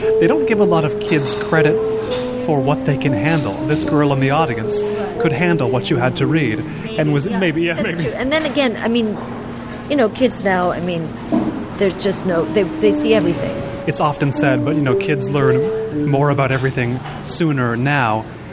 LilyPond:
\new Staff \with { instrumentName = "tuba" } { \time 4/4 \tempo 4 = 117 a4 gis2 a4 | b4 c'4 d'4 dis'8 d'8 | c'8 ais8 gis4 ais8 gis8 g8 f8 | dis4 ais2.~ |
ais1~ | ais1 | dis'4 d'4 cis'2 | d'4 g4 a4 d4 | }